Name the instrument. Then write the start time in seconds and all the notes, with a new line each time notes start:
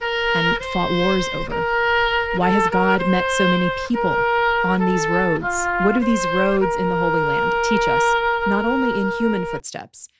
oboe
0.01 A#4
0.59 C5
1.50 A#4
2.41 A4
2.71 A#4
2.98 C5
3.94 A#4
4.79 A4
5.41 F4
6.00 C5
6.60 A#4